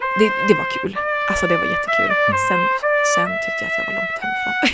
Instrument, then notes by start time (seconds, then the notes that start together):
trumpet
0.00 C5
0.94 D5
1.87 E5
2.09 D5
2.32 C5
2.81 D5
3.26 E5
4.21 F#5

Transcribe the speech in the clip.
det, det var kul. Alltså det var jättekul. Mm. Sen, sen tyckte jag att jag var långt hemifrån.